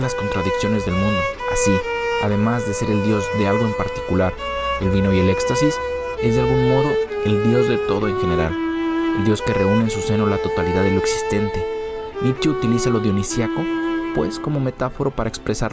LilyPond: \new Staff \with { instrumentName = "violin" } { \time 4/4 \tempo 4 = 131 b'2 cis''4 b'4 | ais'4 b'2.~ | b'4. cis''4 b'4.~ | b'4. a'2 gis'8~ |
gis'4. fis'4 e'4.~ | e'8 b'4 a'2~ a'8~ | a'2~ a'8 g'8 fis'4~ | fis'4 e'2. | }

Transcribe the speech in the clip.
las contradicciones del mundo. Así, además de ser el dios de algo en particular, el vino y el éxtasis, es de algún modo el dios de todo en general, el dios que reúne en su seno la totalidad de lo existente. Nietzsche utiliza lo dionisiaco pues como metáforo para expresar